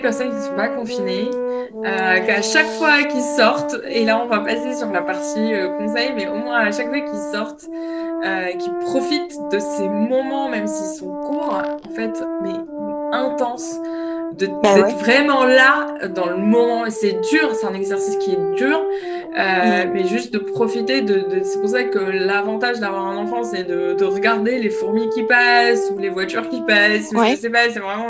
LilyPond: \new Staff \with { instrumentName = "horn" } { \time 4/4 \tempo 4 = 71 cis'4 b4 a4. d'8~ | d'8 cis'8 d'2.~ | d'4 e'4 f'4 d'4 | dis'4 d'4 e'4 d'4 |
e'4 d'2 e'4 | a'4 g'4. f'16 e'16 f'4 | g'2. f'4 | g'4 a'4 g'8. f'16 e'4 | }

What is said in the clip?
personnes qui ne sont pas confinées, euh, qu'à chaque fois qu'ils sortent, et là on va passer sur la partie euh, conseil, mais au moins à chaque fois qu'ils sortent, euh, qu'ils profitent de ces moments, même s'ils sont courts, en fait, mais intenses, de- Bah d'être ouais. vraiment là dans le moment. C'est dur, c'est un exercice qui est dur, euh, mais juste de profiter de, de- C'est pour ça que l'avantage d'avoir un enfant, c'est de, de regarder les fourmis qui passent ou les voitures qui passent, ou je Ouais. sais pas, c'est vraiment